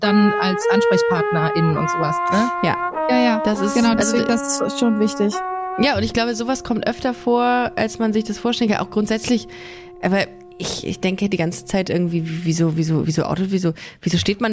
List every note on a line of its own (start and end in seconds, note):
0.02 0.61 G#4
0.61 1.16 A#4
1.16 1.74 G#4
1.75 2.93 F4
2.94 3.52 D#4
3.55 5.31 C#4
5.31 5.89 F#4
5.89 13.52 F4